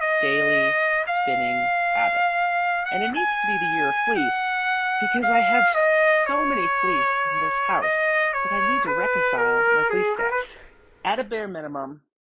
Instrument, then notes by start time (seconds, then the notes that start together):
trumpet
0.00 D#5
1.06 F5
2.85 F#5
3.14 G#5
4.15 F#5
5.22 F5
5.74 D#5
6.26 C#5
7.81 D#5
8.33 C#5
8.86 B4
9.37 A#4
9.89 G#4
10.18 A#4
10.30 B4